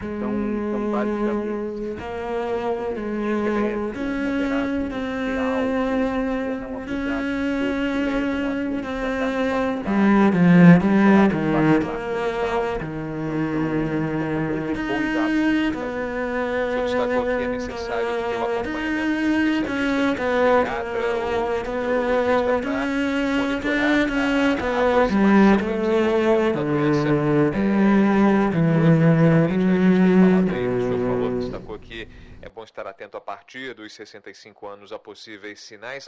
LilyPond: \new Staff \with { instrumentName = "cello" } { \time 4/4 \tempo 4 = 61 gis2 ais4 gis4 | cis'4 c'2 cis'4~ | cis'4 c'4 g8 f8 g8 dis8 | ais4 dis2 dis'4 |
b2 ais4 dis'4 | cis'8 b8 ais4 b4 cis'4 | d'8 cis'8 b8 g8 a4 d4 | g4 e4 fis4 b,4 | }